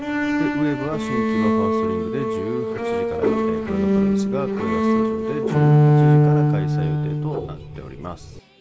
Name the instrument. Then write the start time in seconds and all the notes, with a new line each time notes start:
double bass
0.00 D4
0.91 A3
2.77 A#3
3.25 A3
3.66 G3
4.59 A3
5.50 D3